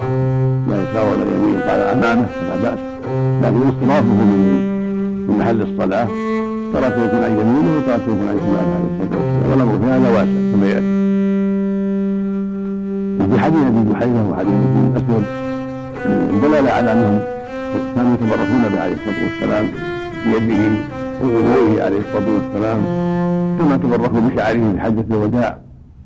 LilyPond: \new Staff \with { instrumentName = "double bass" } { \time 4/4 \tempo 4 = 79 c4 c'4 b4 c'4 | c4 g2. | a4 b4 c'4 f4 | c4 g2.~ |
g2. c4 | c'4 b8 a8 b4 c'4 | d'4 e'4 f'8 e'8 d'8 c'8 | ais4 c'4 f2 | }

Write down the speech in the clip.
لا يسار ولا يمين. قال أمامه فلا بأس. لكن انصرافه من من محل الصلاة. ترى يكون عن يمينه وترى يكون عن شماله عليه الصلاة والسلام. والامر في هذا واسع كما يأتي. وفي حديث أبي جحيفة وحديث يزيد الأسود دلالة على أنهم كانوا يتبركون به عليه الصلاة والسلام في يده ووضوئه عليه الصلاة والسلام كما تبركوا بشعره في حجة الوداع.